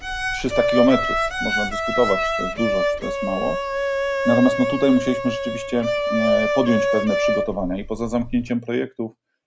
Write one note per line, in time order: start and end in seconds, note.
0.00 0.42 F#5
0.49 0.89 D5
0.89 1.30 E5
1.30 1.71 F#5
1.71 2.55 E5
2.56 2.98 D5
3.01 5.82 C#5
5.82 6.65 D5
6.65 7.06 C#5
7.06 7.48 D5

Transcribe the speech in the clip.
300 kilometrów, można dyskutować, czy to jest dużo, czy to jest mało. Natomiast no tutaj musieliśmy rzeczywiście e, podjąć pewne przygotowania i poza zamknięciem projektów